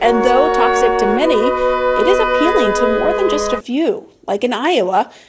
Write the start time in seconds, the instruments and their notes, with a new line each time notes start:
0.00 bassoon A#3, clarinet F#4, oboe C#5, flute F#5
1.19 bassoon B3, oboe B4, flute D#5
2.40 clarinet G#4
3.02 bassoon G#3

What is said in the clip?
And though toxic to many, it is appealing to more than just a few, like in Iowa,